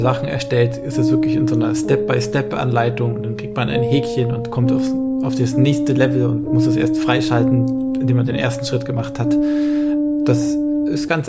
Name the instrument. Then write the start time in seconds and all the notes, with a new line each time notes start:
tuba
0.00 C#4
0.91 D#4
1.83 G#3
3.70 A#3
4.61 C4
5.51 D4
6.45 D#4
7.36 C4
8.31 C#4
9.21 D4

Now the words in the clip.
Sachen erstellt, ist es wirklich in so einer Step-by-Step-Anleitung und dann kriegt man ein Häkchen und kommt aufs, auf das nächste Level und muss es erst freischalten, indem man den ersten Schritt gemacht hat. Das ist ganz